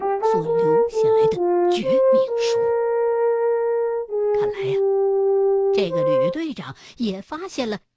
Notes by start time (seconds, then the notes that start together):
0.00 G4
0.21 A4
0.45 A#4
0.92 A4
1.35 F4
1.83 C5
2.27 A#4
4.08 G#4
4.55 G4
5.89 C5